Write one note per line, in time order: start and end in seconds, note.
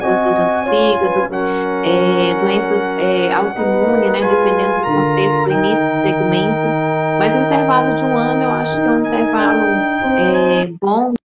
0.00 0.65 C4
0.00 0.66 F#4
0.00 0.64 D#5
0.00 1.29 G#5
0.64 1.29 C#4
0.64 1.30 F4
0.64 0.96 C#5
1.01 1.30 B4
1.29 3.54 F#3
1.29 3.55 C#4
1.29 3.53 A#4
1.29 4.20 F#5
3.53 3.88 B3
3.53 4.20 D#4
3.53 4.83 B4
3.89 4.20 A#3
4.20 4.85 G#3
4.20 5.50 F4
4.20 4.83 G#5
4.83 5.48 D3
4.83 9.99 A#4
4.83 5.48 A#5
5.48 8.71 D#3
5.48 10.63 D#4
5.48 9.03 G5
8.73 9.36 D#4
9.03 9.36 G#5
9.36 10.00 D4
9.36 10.33 G5
10.01 10.63 C4
10.01 10.63 C5
10.33 10.63 G#5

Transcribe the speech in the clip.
gordura no fígado, é, doenças é, autoimunes, né, dependendo do contexto do início do segmento. Mas o intervalo de um ano eu acho que é um intervalo é, bom,